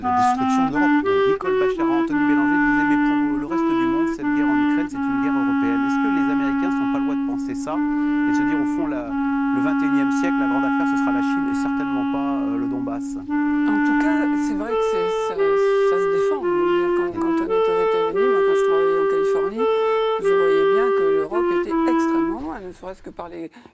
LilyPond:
\new Staff \with { instrumentName = "clarinet" } { \time 4/4 \tempo 4 = 86 b8 c'8 d'8 g'8 fis'8 e'8 d'4~ | d'4 e'4 d'4 cis'4~ | cis'2. d'4~ | d'4 cis'2.~ |
cis'2. d'4~ | d'4 a'4 g'4. f'8~ | f'8 e'8 a'4 g'2 | a'4 g'4. f'8 e'4 | }